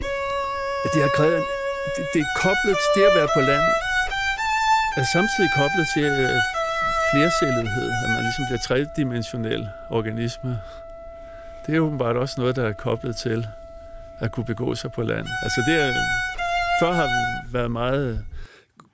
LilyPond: \new Staff \with { instrumentName = "violin" } { \time 4/4 \tempo 4 = 110 cis''1 | fis''4 d''4 e''4 fis''8 g''8 | a''4 g''2 fis''4 | e''2 fis''2 |
e''1~ | e''1~ | e''1 | fis''2 f''4 fis''4 | }